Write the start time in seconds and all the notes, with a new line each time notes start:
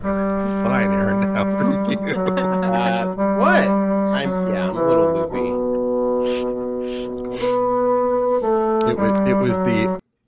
0.02 G3
2.13 F#3
3.16 G3
4.22 F#3
4.73 E3
5.30 B2
7.38 B3
8.41 A3
8.96 G3
9.46 F#3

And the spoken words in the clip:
Fine, Aaron. How are you? Uh, what? I'm, yeah, I'm a little loopy. it was it was the